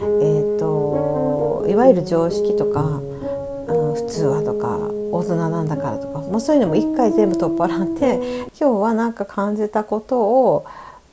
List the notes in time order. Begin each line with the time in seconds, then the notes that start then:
0.00 G#3
0.91 C#4
1.14 C4
1.39 A#3
1.58 G#3
1.81 F#3
2.29 G#3
2.75 C#3
3.21 C#4
3.67 A#3
4.13 G#3
5.73 C#4
6.66 D#4
7.07 E4
8.00 B3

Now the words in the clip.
えーと、いわゆる常識とか、うん、普通はとか大人なんだからとかもうそういうのも一回全部取っ払って今日は何か感じたことを